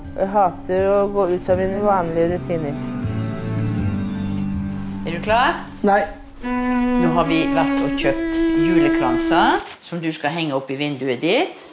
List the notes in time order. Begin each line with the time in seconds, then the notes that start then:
0.00 C#4
6.43 B3
7.24 C#4
8.00 E4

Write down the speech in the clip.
Og jeg hater å gå ut av mine vanlige rutiner. Er du klar? Nei. Nå har vi vært og kjøpt julekranser som du skal henge opp i vinduet ditt.